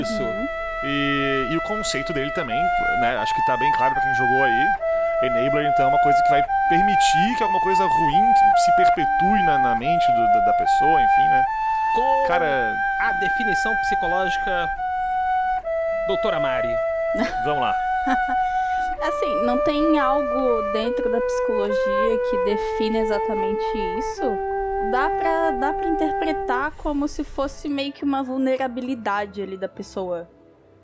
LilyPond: \new Staff \with { instrumentName = "flute" } { \time 4/4 \tempo 4 = 72 e''2. f''8. a''16~ | a''8. g''4 e''4 f''4 g''16~ | g''8. a''4 g''8 f''8 g''4 f''16~ | f''8. g''4 a''4 g''4~ g''16~ |
g''4.~ g''16 fis''4 e''4~ e''16~ | e''8. fis''2 d''4~ d''16~ | d''4 b'4 c''8 b'8 a'4~ | a'4 g'2. | }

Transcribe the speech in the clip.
Isso. E, e o conceito dele também, né? Acho que tá bem claro pra quem jogou aí. Enabler, então, é uma coisa que vai permitir que alguma coisa ruim se perpetue na, na mente do- da, da pessoa, enfim, né? Com Cara, a definição psicológica, doutora Mari. vamos lá. Assim, não tem algo dentro da psicologia que define exatamente isso? Dá pra, dá pra interpretar como se fosse meio que uma vulnerabilidade ali da pessoa.